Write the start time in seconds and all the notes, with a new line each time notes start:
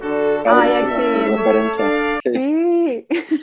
0.00 D3 D4 F#4 A4
0.45 D4 F#4 A4 D5
0.87 C#4 E4 E5
1.33 A3 A4 C#5
1.76 D4 D5 F5